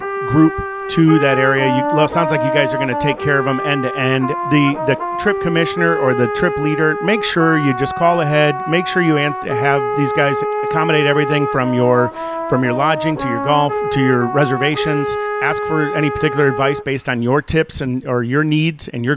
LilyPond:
\new Staff \with { instrumentName = "trombone" } { \time 4/4 \tempo 4 = 114 g'2 gis'4 d'4 | dis'4. d'8 g'2 | f'4 dis'8 f'8 g'4 gis'4~ | gis'2 fis'2~ |
fis'2 gis'2~ | gis'2 dis'4 e'4 | dis'4 cis'4 gis'4 fis'4 | gis'1 | }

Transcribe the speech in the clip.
group to that area. You well, sounds like you guys are going to take care of them end to end. The the trip commissioner or the trip leader, make sure you just call ahead. Make sure you have these guys accommodate everything from your from your lodging to your golf to your reservations. Ask for any particular advice based on your tips and or your needs and your